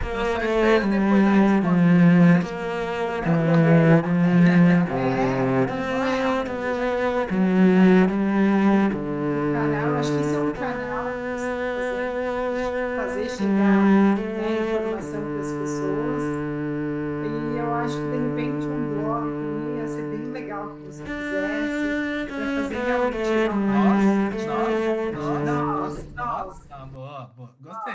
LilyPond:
\new Staff \with { instrumentName = "cello" } { \time 4/4 \tempo 4 = 74 ais8 a8 g4 f4 ais4 | e4 f4 c4 c'4 | b4 fis4 g4 d4~ | d4 b2.~ |
b8 g4 a4 d4.~ | d1~ | d2 d'4. cis'8 | b8 a8 g4 a4 d4 | }